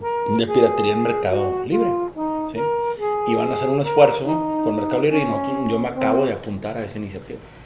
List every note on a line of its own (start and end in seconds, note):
0.00 0.42 A#4
0.45 1.26 G#4
1.26 1.67 F#4
1.67 2.09 F4
2.13 2.54 D#4
2.54 2.96 A#4
2.96 3.80 G#4
3.82 4.21 A#4
4.21 5.06 D#4
5.06 5.90 C#4
5.93 6.35 C4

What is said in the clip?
de piratería en Mercado Libre. ¿sí? Y van a hacer un esfuerzo con Mercado Libre y nosotros- yo me acabo de apuntar a esa iniciativa.